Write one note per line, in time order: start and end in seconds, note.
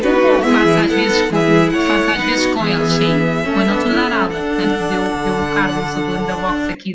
0.00 0.23 B3
0.00 0.43 D#4
0.00 0.45 F#4
0.00 0.42 B4
0.23 0.43 A3
0.42 0.64 G#3
0.42 1.08 E4
0.42 0.88 G#4
0.42 0.85 E5
0.64 0.85 E3
0.88 1.29 B3
0.88 1.31 A4
0.88 1.31 F#5
1.09 1.30 D#4
1.29 1.72 E3
1.29 2.16 E4
1.29 1.73 G#4
1.29 1.69 E5
1.69 2.15 A3
1.69 2.16 C#5
1.69 2.55 F#5
2.15 2.57 B3
2.15 2.60 D#4
2.15 2.37 B4
2.37 2.58 F#4
2.56 3.44 E3
2.56 3.43 B3
2.56 3.46 G#4
2.56 4.27 E5
3.43 3.65 A3
3.43 3.64 C#4
3.43 6.75 A4
3.65 3.86 B3
3.65 3.88 D4
3.86 4.08 C#4
3.86 4.08 E4
4.08 4.30 A3
4.08 4.30 C#4
4.29 6.75 D4
4.29 5.14 D4
4.29 6.75 F#5
5.14 6.32 D3
6.32 6.74 D4